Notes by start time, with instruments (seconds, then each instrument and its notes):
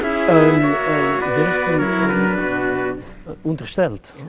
0.00 cello C#4 E4, trumpet G#4 E5
0.30 cello B3
0.60 cello A#3 F#4, trumpet C#5
1.20 cello B3, trumpet B4 D5
1.78 cello F#3 E4, trumpet A#4 C#5
2.08 cello D4, trumpet B4
2.38 cello B2, trumpet F#4